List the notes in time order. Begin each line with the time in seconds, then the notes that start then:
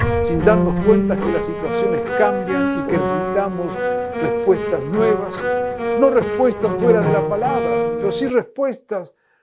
0.00 A#3
0.41 F3
0.80 G3
1.24 G#3
1.65 A#3
2.07 B3
2.47 C#4
2.92 F#3
3.74 B3
4.12 A#3
4.53 G#3
4.96 F#3
5.39 B3
5.78 A#3
6.21 G#3
6.63 F#3
6.82 F3
7.04 D#3
7.45 A#3